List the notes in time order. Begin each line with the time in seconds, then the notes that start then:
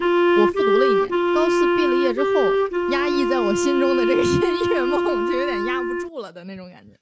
0.00 F4
0.53 G4
1.09 F4
2.15 G4
2.70 F4